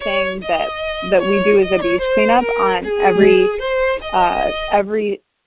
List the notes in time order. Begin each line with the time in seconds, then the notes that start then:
0.00 C#5
0.41 D#5
1.18 C#5
1.61 D#5
1.80 C#5
1.98 C5
2.38 A#4
2.84 G#4
3.59 C5
4.01 D#5